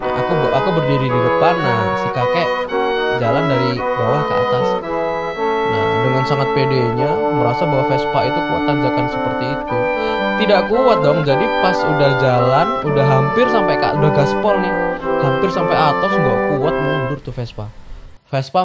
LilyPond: <<
  \new Staff \with { instrumentName = "oboe" } { \time 4/4 \tempo 4 = 112 b'2 cis''2 | dis''4 fis''4 e''4 dis''4~ | dis''4 e''2.~ | e''4 fis''2.~ |
fis''2 g''2 | e''8 f''8 g''4 f''4 e''4 | d''2 b'4 g'4 | c''4 d''2 c''4 | }
  \new Staff \with { instrumentName = "saxophone" } { \time 4/4 fis'4 gis'8 b'4. ais'4 | b'4 fis'4 gis'8 ais'8 b'4~ | b'8 a'8 gis'4 a'2~ | a'1~ |
a'2 b'2 | c''4 g'2. | a'4 fis'4 g'4 d'4 | g'4 a'4 g'2 | }
  \new Staff \with { instrumentName = "trombone" } { \time 4/4 dis'2 gis'4 fis'4~ | fis'4 cis'8 dis'8 e'4 fis'4 | b4 e'4 cis'2~ | cis'4 d'2.~ |
d'1 | c'4 d'2 c'4 | a4 d'2 b4 | c'2 b4 e'4 | }
  \new Staff \with { instrumentName = "bassoon" } { \time 4/4 b8 ais8 gis4 e4 fis4 | b4 ais4 cis'4 b8 a8 | gis8 fis8 e4 a2~ | a4 d2. |
d'4 c'4 b8 a8 g4 | a4 b2 c'4 | fis4 d4 g4. f8 | e4 f4 g4 c4 | }
>>